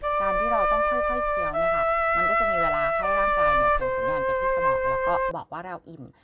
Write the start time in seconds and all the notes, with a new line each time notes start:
0.02 D5
1.52 E5
3.02 D5
3.80 C5